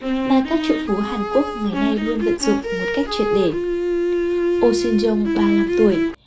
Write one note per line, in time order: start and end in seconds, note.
0.01 0.44 C4
0.44 0.87 D#4
0.87 1.72 G#4
1.72 1.94 C#4
1.97 2.19 D#4
2.20 2.39 F4
2.39 2.61 C#4
2.63 3.06 A#4
3.06 3.50 G#4
3.52 5.25 F4
5.25 5.68 E4
5.68 5.89 F4
5.91 6.13 E4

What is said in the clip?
mà các triệu phú Hàn Quốc ngày nay luôn vận dụng một cách triệt để. Oh Shin Jong 35 tuổi,